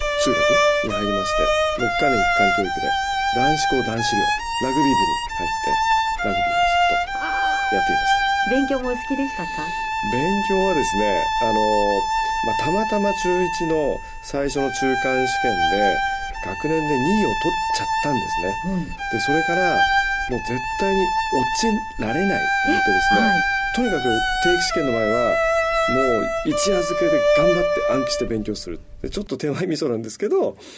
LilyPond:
\new Staff \with { instrumentName = "violin" } { \time 4/4 \tempo 4 = 68 d''4 dis''4 f''4 g''4~ | g''8 gis''8 ais''4 a''4 f''4 | g''2 a''2~ | a''1~ |
a''8 g''2 a''4.~ | a''4. g''4. a''4~ | a''4 g''2 fis''4 | e''2 d''2 | }